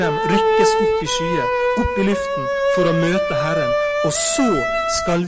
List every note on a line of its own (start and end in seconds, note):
0.00 1.04 A4
1.04 2.08 B4
2.10 3.11 C#5
3.11 4.14 D5
4.14 5.17 E5